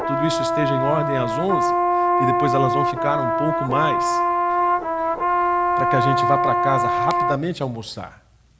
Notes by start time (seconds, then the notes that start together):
0.00 E4
1.48 F4
2.95 E4
3.70 F4
4.80 E4
5.19 F4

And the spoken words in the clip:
tudo isso esteja em ordem às onze, e depois elas vão ficar um pouco mais, para que a gente vá para casa rapidamente almoçar.